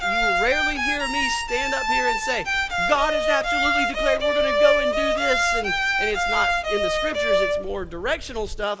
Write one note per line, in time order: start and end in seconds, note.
0.00 0.49 F5
0.50 0.74 G5
0.76 0.99 G#5
0.99 1.48 A#5
1.48 2.45 A5
2.45 2.69 G5
2.70 2.94 F5
2.97 3.43 D#5
3.43 3.92 F5
3.94 4.18 D#5
4.20 4.92 D5
4.92 5.17 D#5
5.17 5.63 F5
5.63 6.13 G5
6.14 6.63 F5
6.63 7.12 D#5
7.14 7.63 D5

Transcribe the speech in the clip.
You will rarely hear me stand up here and say, God has absolutely declared we're going to go and do this. And, and it's not in the scriptures, it's more directional stuff.